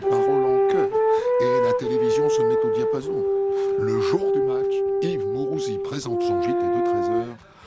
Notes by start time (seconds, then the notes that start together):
0.02 G4
0.91 A4
1.21 B4
1.82 A4
3.02 G4
6.05 F4